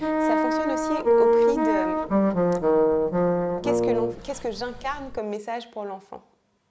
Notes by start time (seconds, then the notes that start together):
0.00 D#4
1.04 A#3
1.54 D#4
2.09 G3
2.33 F3
2.60 D#3
3.10 F3
3.61 A#2